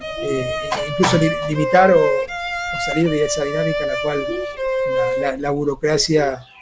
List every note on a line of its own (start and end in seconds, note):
0.00 0.75 D#5
0.75 1.51 D5
1.54 2.27 C5
2.27 3.03 F5
3.06 4.56 D5
4.56 5.32 C5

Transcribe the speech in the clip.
eh, incluso limitar o, salir de esa dinámica en la cual la, burocracia